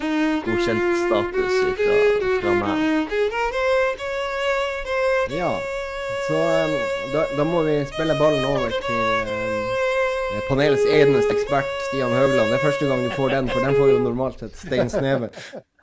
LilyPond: \new Staff \with { instrumentName = "violin" } { \time 4/4 \tempo 4 = 136 dis'4 f'2 fis'4 | gis'4 fis'8 f'8 dis'4 gis'8 ais'8 | c''4 cis''2 c''4 | cis''1~ |
cis''2 dis''4. cis''16 c''16 | cis''4 c''2. | gis'2 cis''2~ | cis''2~ cis''8 c''8 gis'4 | }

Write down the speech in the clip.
godkjent status fra, fra meg. Ja, så um, da, da, må vi spille ballen over til um, panelets eneste ekspert, Stian Høgland. Det er første gang du får den, for den får jo normalt sett Stein Sneve.